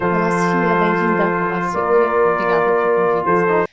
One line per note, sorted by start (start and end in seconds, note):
0.00 1.71 F3
0.00 3.47 F4
0.00 1.69 A4
0.00 1.73 C5
1.73 3.24 A#3
1.73 3.25 A#4
1.73 3.25 D5
3.25 3.66 F3
3.25 3.66 A4
3.25 3.66 C5
3.48 3.66 D#4